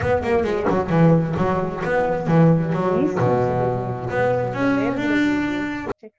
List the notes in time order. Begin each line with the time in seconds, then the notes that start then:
0.01 B3
0.23 A#3
0.43 G#3
0.69 F#3
0.89 E3
1.37 F#3
1.84 B3
2.27 E3
2.73 F#3
3.18 B2
4.10 B3
4.53 C#4
4.96 D4